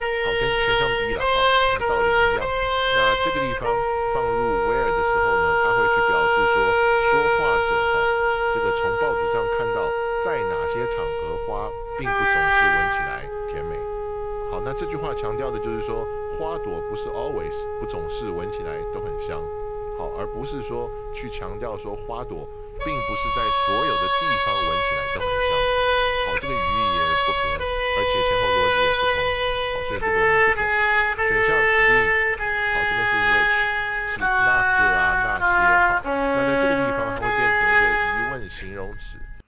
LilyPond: \new Staff \with { instrumentName = "oboe" } { \time 4/4 \tempo 4 = 50 ais'4 c''8 ais'8 c''4 ais'4~ | ais'1~ | ais'2 g'4 gis'4~ | gis'1~ |
gis'2. cis''4~ | cis''4 b'4 cis''4 b'4~ | b'4 a'8 gis'8 a'4 gis'4~ | gis'8 fis'4 f'8 cis'4 gis'4 | }